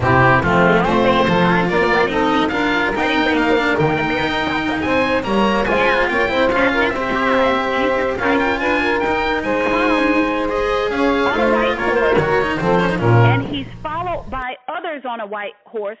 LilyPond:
<<
  \new Staff \with { instrumentName = "oboe" } { \time 4/4 \tempo 4 = 143 g'4 f'4 c''2 | d''4 dis''4 f''4 g''4 | f''4 g''2~ g''8 gis''8~ | gis''8 ais''4 gis''4 g''4 f''8~ |
f''8 e''2. f''8 | g''8 gis''4 g''4 gis''4.~ | gis''4 dis''4 f''4. dis''8 | cis''8 c''8 cis''4 c''4 ais'4 | }
  \new Staff \with { instrumentName = "saxophone" } { \time 4/4 e'4 c'4 f'4 a'4 | ais'4 a'4 ais'2~ | ais'2.~ ais'8 c''8~ | c''8 cis''4 c''4 cis''8 c''4 |
ais'8 c''2. ais'8~ | ais'8 b'8 ais'4. c''4.~ | c''2 cis''4 c''4 | ais'2 a'4 f'4 | }
  \new Staff \with { instrumentName = "cello" } { \time 4/4 c'4 a4 c'4 f'4~ | f'4 dis'4 f'4 dis'4~ | dis'8 d'8 dis'2.~ | dis'8 ais4 f'4. e'8 f'8~ |
f'8 g'2. f'8~ | f'4. dis'2~ dis'8~ | dis'4 gis'2 f'4~ | f'4 fis'8 dis'8 c'8 cis'16 dis'16 cis'4 | }
  \new Staff \with { instrumentName = "double bass" } { \time 4/4 c4 f4 a4 f4 | ais4 c'4 d'4 dis'4 | ais4 dis4 dis'4. c'8~ | c'8 g4 gis4 ais8 c'8 cis'8~ |
cis'8 c'2. cis'8~ | cis'8 d'4 dis'4 gis4.~ | gis2 cis'4 a4 | ais4 dis4 f4 ais,4 | }
>>